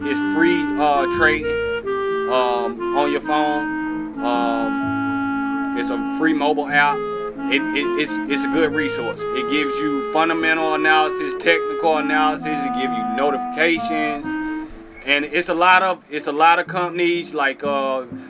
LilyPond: \new Staff \with { instrumentName = "clarinet" } { \time 4/4 \tempo 4 = 131 d'2 f'4 ais'4 | g'2 f'4 dis'4~ | dis'4 cis'2.~ | cis'2. gis'4 |
cis'8 dis'8 f'8 dis'8 cis'4 ais'4 | gis'2. fis'4~ | fis'4 gis'4 cis'4 b4~ | b2 ais4 dis'4 | }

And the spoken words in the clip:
It's free uh, trading um, on your phone. Um, it's a free mobile app. It, it, it's, it's a good resource. It gives you fundamental analysis, technical analysis. It gives you notifications, and it's a lot of it's a lot of companies like uh,